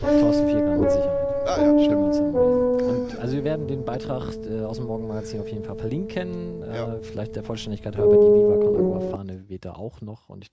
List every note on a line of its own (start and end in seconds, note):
0.02 0.80 D4
0.80 1.56 C#4
1.56 2.33 D4
2.33 3.11 B3
3.11 7.97 A3
7.97 8.75 G#3
8.76 9.15 F#3